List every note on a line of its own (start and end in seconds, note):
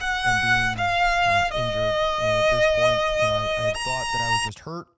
0.00 0.75 F#5
0.77 1.50 F5
1.50 3.74 D#5
3.74 4.49 A#5